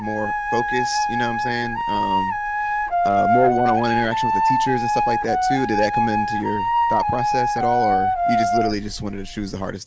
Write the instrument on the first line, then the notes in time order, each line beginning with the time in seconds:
flute
0.00 G#5
1.75 A#5
2.31 G#5
2.89 F5
3.47 F#5
3.76 G#5
4.10 A5
4.66 G#5
5.26 F#5
5.54 G#5
6.43 A#5
7.01 G#5
7.58 F#5
8.15 F5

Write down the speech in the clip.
more focus? You know what I'm saying? Um, uh, more one-on-one interaction with the teachers and stuff like that too. Did that come into your thought process at all, or you just literally just wanted to choose the hardest